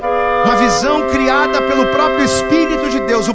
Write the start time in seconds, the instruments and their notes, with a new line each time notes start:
0.00 bassoon B3, clarinet G#4, oboe D5, flute F5
0.80 bassoon C4, clarinet G4, oboe C5, flute E5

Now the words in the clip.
uma visão criada pelo próprio Espírito de Deus. O